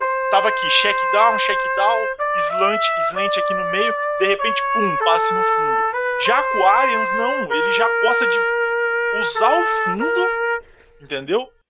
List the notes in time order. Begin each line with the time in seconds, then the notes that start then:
0.00 C5
2.18 D5
2.50 E5
3.14 D5
4.38 C#5
5.00 A4
5.93 B4
6.24 C5
7.49 A#4
9.34 A4
9.99 A#4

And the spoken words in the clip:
tava aqui, check down, check down, slant, slant aqui no meio, de repente, pum, passe no fundo. Já com o Arians, não, ele já gosta de usar o fundo, entendeu?